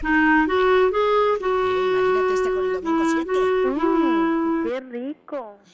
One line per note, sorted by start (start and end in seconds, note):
0.02 0.47 D#4
0.47 0.91 F#4
0.91 1.37 G#4
1.40 2.80 F#4
2.81 3.25 E4
3.25 3.71 F#4
3.76 4.69 E4